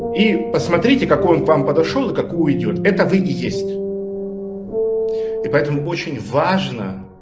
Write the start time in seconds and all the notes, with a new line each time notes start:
0.00 A#3
1.14 G3
2.33 F3
3.49 G3
4.70 A3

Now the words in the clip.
И посмотрите, какой он к вам подошел и какой уйдет. Это вы и есть. И поэтому очень важно,